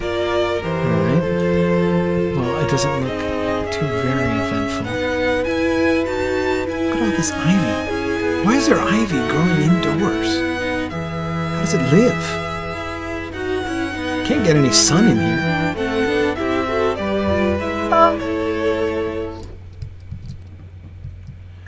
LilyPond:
<<
  \new Staff \with { instrumentName = "violin" } { \time 4/4 \tempo 4 = 99 d''4 c''2. | cis''4 dis''4 e''2 | fis''4 gis''4 a''4 gis''4~ | gis''2. fis''4 |
e''8 fis''4. e''2~ | e''2 fis''2 | e''8 fis''8 g''4 fis''4 e''4 | d''4 e''8 d''8 cis''2 | }
  \new Staff \with { instrumentName = "violin" } { \time 4/4 ais'2 a'2 | ais'4 gis'2. | b'1 | dis''4 gis'4 cis''4 fis'4 |
b'1~ | b'1~ | b'2 a'4 g'8 a'8 | b'2 a'2 | }
  \new Staff \with { instrumentName = "viola" } { \time 4/4 f'4 g'4 f'2~ | f'4 dis'4 cis'2 | dis'4 e'4 fis'4 e'4 | dis'4 e'2 dis'4 |
e'4. dis'8 gis'2~ | gis'2 fis'8 e'8 dis'4 | e'4. d'8 c'8 d'8 e'8 fis'8 | g'8 f'8 e'2. | }
  \new Staff \with { instrumentName = "cello" } { \time 4/4 ais4 e4 f2 | ais4 c'4 cis'2 | b4 e'4 dis'4 e'8 dis'8 | cis'8 c'8 cis'8 b8 a8 gis8 a8 fis8 |
gis8 a8 b4 e2~ | e4 e'4 dis'8 cis'8 b8 a8 | gis8 fis8 e4 a8 b8 c'4 | g4 gis4 a2 | }
>>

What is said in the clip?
All right. Well, it doesn't look too very eventful. Look at all this ivy. Why is there ivy growing indoors? How does it live? Can't get any sun in here. Uh,